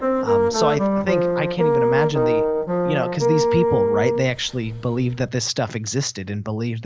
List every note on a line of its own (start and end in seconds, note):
0.00 0.25 C4
0.25 0.52 A#3
0.52 0.77 A3
0.77 1.04 G3
1.05 1.57 F3
1.57 2.10 A#3
2.13 2.66 D#3
2.66 3.19 F3
3.19 4.26 A#3